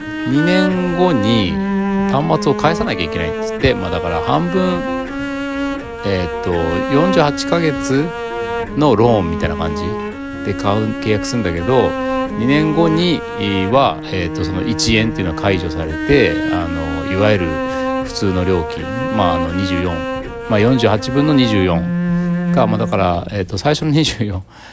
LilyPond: \new Staff \with { instrumentName = "cello" } { \time 4/4 \tempo 4 = 83 dis'8 d'8 c'4 g4 gis4 | a4 ais4 c'4 cis'4 | ais4 c'4 cis'4 ais4 | gis2 cis'2 |
c'4 gis4 ais4 dis4~ | dis2 dis'4 cis'4 | c'4 ais4 c'4 cis'8 c'8 | ais4 c'4 f2 | }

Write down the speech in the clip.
2年後に 端末を返さなきゃいけないんですってまあだから半分 えっ、と48ヶ月 のローンみたいな感じで買う契約するんだけど 2年後には、えー、とその1円っていうのは解除されてあのいわゆる 普通の料金まああの24 まあ48分の24 か、まあ、だから、えー、と最初の24